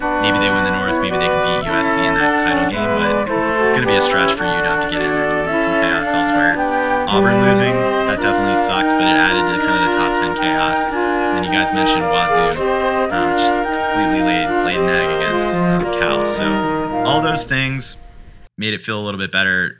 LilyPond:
<<
  \new Staff \with { instrumentName = "flute" } { \time 4/4 \tempo 4 = 110 b'4. cis''8 d''4 e''4 | fis''4 e''8 d''8 c''4 b'4 | a'4 d''4 e''4 f''4 | g''4 d''4 dis''4 f''4 |
g''4 ais''2 g''4 | gis''4 g''4 f''4 dis''4 | f''4 g''4 f''4 dis''4~ | dis''4 d''4 dis''4 f''4 | }
  \new Staff \with { instrumentName = "oboe" } { \time 4/4 fis'2 b'4 a'4~ | a'4 b'4 a'4 d'8 e'8 | fis'4 a'2. | g'4 b'4 c''4 ais'4~ |
ais'1~ | ais'4. dis''8 d''4 c''4 | ais'2. c''4~ | c''4 ais'2. | }
  \new Staff \with { instrumentName = "saxophone" } { \time 4/4 d'4. e'8 fis'4 e'4 | d'8 cis'8 b4 e'8 fis'8 g'4 | d'4 fis'4 e'4 d'4~ | d'4 g'2 f'4 |
dis'4 f'8 dis'8 f'4 dis'4 | f'4 dis'8 ais'4 gis'8 g'4 | f'4 dis'4. f'8 g'4 | f'2 dis'2 | }
  \new Staff \with { instrumentName = "cello" } { \time 4/4 b2. cis'4 | d'4 gis4 a4 b8 cis'8 | d'2 cis'4 d'4 | b4 g4 c'4 d'4 |
dis'4 d'2 dis'4 | d'4 dis'4 ais4 c'4 | d'4 dis'4. d'8 c'8 ais8 | gis8 f8 ais8 gis8 g8 dis8 ais,4 | }
>>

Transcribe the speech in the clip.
Maybe they win the North. Maybe they can beat USC in that title game. But it's going to be a stretch for UW to get in. They're going to need some chaos elsewhere. Auburn losing that definitely sucked, but it added to kind of the top ten chaos. And then you guys mentioned Wazoo, um, just completely laid laid an egg against um, Cal. So all those things made it feel a little bit better.